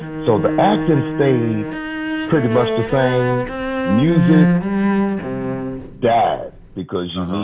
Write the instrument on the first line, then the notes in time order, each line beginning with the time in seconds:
cello
0.00 D#3
1.72 D#4
2.32 A3
2.89 B3
3.48 C4
4.07 F3
4.61 G3
5.21 C3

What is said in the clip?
So the acting stayed pretty much the same. Music died because you uh-huh.